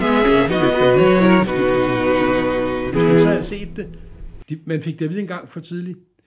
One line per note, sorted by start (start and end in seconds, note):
0.00 0.25 G#3
0.00 0.22 B3
0.00 0.49 G#4
0.00 0.49 E5
0.22 0.49 A#3
0.22 0.47 C#4
0.47 0.98 B3
0.47 0.60 D#4
0.47 0.73 F#4
0.47 0.96 D#5
0.60 0.72 E4
0.72 1.19 F#4
0.72 1.22 B4
0.96 1.45 F#3
0.96 1.45 C#5
1.19 1.44 E4
1.19 1.46 A#4
1.45 2.91 B2
1.45 2.93 D#4
1.45 2.92 F#4
1.45 2.92 B4
2.92 3.41 E3
2.92 3.42 B3
2.92 3.42 E4
2.92 3.41 G#4